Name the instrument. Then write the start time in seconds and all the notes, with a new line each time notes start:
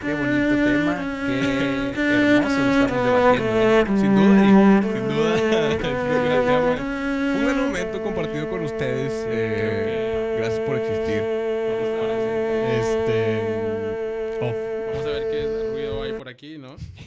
cello
0.01 D4
0.96 C#4
1.95 D4
2.43 C#4
2.89 B3
3.37 A3
3.86 G3
4.82 A3
5.82 B3
6.77 C#4
7.76 A3